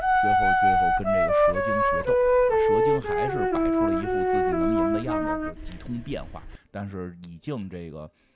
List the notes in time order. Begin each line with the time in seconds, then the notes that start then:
0.00 F#5
1.04 E5
1.27 D5
1.53 C#5
2.05 B4
2.49 A4
3.04 G#4
3.27 F#4
3.51 E4
4.02 F#4
4.52 E4
5.05 D#4